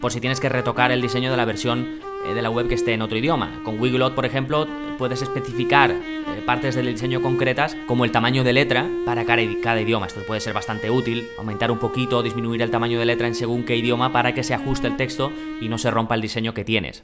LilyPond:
\new Staff \with { instrumentName = "viola" } { \time 4/4 \tempo 4 = 120 dis'8 g'8 gis'8 d'8 g'8 f'8 dis'4 | g'4 f'4 dis'2~ | dis'4 d'4 g'4 f'4 | dis'8 d'16 dis'4~ dis'16 f'4 dis'4~ |
dis'4 f'2. | ais'2. g'4~ | g'4 f'2 dis'4~ | dis'4 cis'4 dis'4.~ dis'16 cis'16 | }